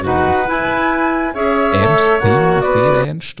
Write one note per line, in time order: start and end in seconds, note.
0.00 0.48 D#4
0.00 0.43 F#4
0.00 1.33 B4
0.00 0.48 F#5
0.46 1.33 E4
0.46 1.34 E4
0.46 1.34 G#5
1.33 1.78 C#4
1.33 1.77 G#4
1.33 2.62 C#5
1.33 2.19 E5
1.77 2.20 A3
1.77 2.20 A4
2.19 2.63 A#3
2.19 3.05 F#4
2.19 2.61 F#5
2.61 3.05 B3
2.61 3.05 B4
2.61 3.04 D5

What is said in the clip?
äh, ein äh, ernstes Thema, sehr ernst